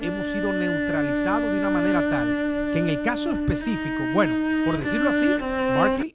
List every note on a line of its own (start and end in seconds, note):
0.00 3.60 D4
3.60 4.80 D#4
4.84 5.39 D4
5.39 5.99 C4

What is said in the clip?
hemos sido neutralizados de una manera tal que en el caso específico, bueno, por decirlo así, Barkley